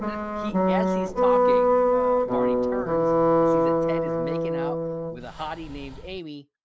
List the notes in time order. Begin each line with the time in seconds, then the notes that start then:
0.00 G#3
0.52 F#3
1.14 B3
2.26 B2
2.85 E3